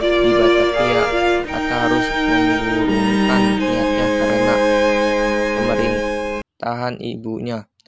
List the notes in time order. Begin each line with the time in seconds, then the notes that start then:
0.00 A#3 F4 D5
0.72 G#4 F5
1.11 F4
1.44 D#4 A#4 G5
2.86 G3 A#5
3.58 G#3 C5 G#5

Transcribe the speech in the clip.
di Batavia, Hatta harus menggurungkan niatnya karena pemerintahan ibunya